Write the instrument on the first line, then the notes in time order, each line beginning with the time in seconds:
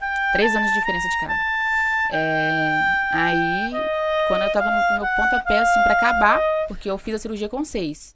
clarinet
0.00 G5
0.41 A5
0.83 A#5
1.27 A5
2.11 G5
3.71 D#5
4.57 F5
5.00 F#5
5.44 F5
6.26 D#5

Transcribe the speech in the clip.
Três anos de diferença de cada. É, Aí, quando eu tava no meu pontapé, assim, pra acabar, porque eu fiz a cirurgia com seis.